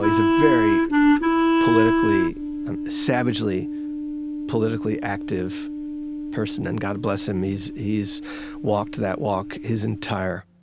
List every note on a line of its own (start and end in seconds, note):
0.00 0.87 E4
0.89 1.18 D4
1.20 2.29 E4
2.29 10.08 D4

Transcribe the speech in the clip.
he's a very politically, um, savagely politically active person, and God bless him. He's he's walked that walk his entire